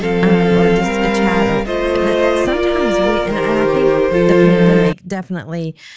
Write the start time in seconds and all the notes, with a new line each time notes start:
0.00 F3 C4 A4 F5
0.82 G3 A#4
1.65 A3 F4 C5 D#5
2.45 A#3 A#4 D5
3.27 D#3 C5
3.34 G4
4.10 F3 F4 A4
4.56 D#4